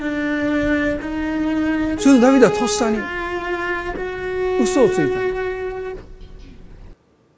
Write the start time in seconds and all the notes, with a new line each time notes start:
0.00 D4
1.01 D#4
1.97 G#4
2.96 F4
3.96 F#4